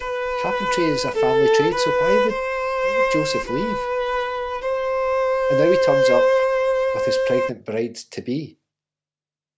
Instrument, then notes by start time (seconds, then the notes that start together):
violin
0.00 B4
1.14 A4
1.72 B4
2.29 C5
3.46 B4
4.61 C5